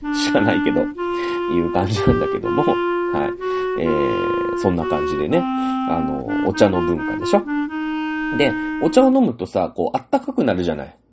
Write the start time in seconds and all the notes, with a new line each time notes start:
0.01 D4
0.94 F4
1.93 G4
2.41 F4
3.37 F#4
3.82 F4
4.78 F#4
5.27 C4
6.24 D4
6.50 D#4
6.71 F4
6.95 D#4
7.19 F4
7.43 D4
7.67 D#4